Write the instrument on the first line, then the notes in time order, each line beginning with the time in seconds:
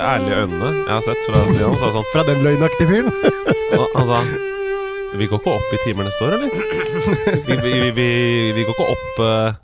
violin
0.00 C4
0.49 G4
0.98 A4
1.72 B4
2.00 C5
2.46 B4
2.97 G4
3.47 A4
3.96 G4
5.44 C5
5.96 D5
6.44 A4
7.44 D5
7.94 C5